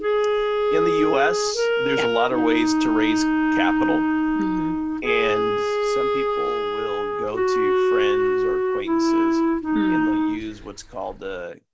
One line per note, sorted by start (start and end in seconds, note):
0.00 1.54 G#4
1.54 2.30 A#4
2.30 5.00 D#4
5.02 7.33 G#4
7.33 8.84 F#4
8.84 9.60 E4
9.60 10.37 D#4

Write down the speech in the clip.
in the U.S., there's yeah. a lot of ways to raise capital, mm-hmm. and some people will go to friends or acquaintances, mm-hmm. and they'll use what's called a